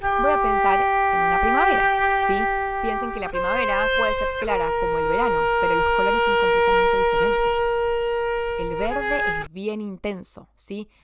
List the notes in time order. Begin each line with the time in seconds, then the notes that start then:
0.00 G4
3.33 C5
4.47 A#4
8.89 G#4